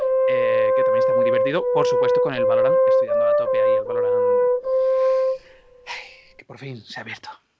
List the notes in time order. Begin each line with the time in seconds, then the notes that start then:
0.00 C5
1.54 B4
2.35 C5
3.07 D5
3.45 C5
3.85 B4
4.63 C5